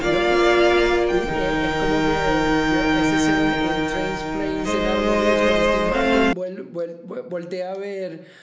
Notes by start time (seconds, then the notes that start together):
0.00 A#3 F4 D5 F5
1.07 G5
1.26 D#3 D#4 A#4
4.64 G#3 C5 D#5
5.91 A3 C4 F5